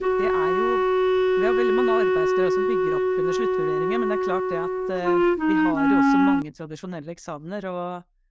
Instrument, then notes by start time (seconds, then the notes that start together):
clarinet
0.00 F#4
5.02 F4
5.36 D#4
5.72 C#4